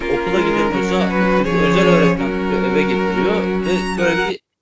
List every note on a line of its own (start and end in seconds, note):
0.00 0.34 A#3
0.00 4.30 C#4
0.00 0.71 F4
0.00 1.09 A#4
0.34 0.70 G#3
0.72 1.44 F#3
0.72 1.43 F#4
1.09 1.44 B4
1.43 2.18 F3
1.43 2.15 G#4
1.43 2.16 C#5
2.16 4.31 F#3
2.16 3.96 F#4
2.16 3.62 A#4
3.64 3.97 A#5
3.97 4.31 A#4
3.97 4.31 F#5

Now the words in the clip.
Okula gidemiyorsa işte bir özel öğretmen eve getiriyor ve böyle bir